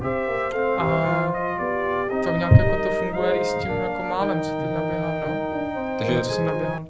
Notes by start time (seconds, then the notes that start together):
0.00 C4 G4 C5 E5
0.27 A#3
0.52 A3 C4 F5
0.78 G3
1.02 F3 F4
1.33 D#5
1.57 B3 G4 D5
2.09 C4 D#4 D#5
2.36 C5
2.60 G3 A#4
3.12 G#3 C5 F5
3.66 A#3 D4 A#4
4.17 D#3 D#4 G5
5.24 D#4
5.51 D4
5.73 C4 C5
6.00 A#3
6.27 G#3 G#5
6.53 F3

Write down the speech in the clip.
a tak nějak jako to funguje i s tím jako málem, co teď mhm. naběhám, no. Takže, co jsem naběhal.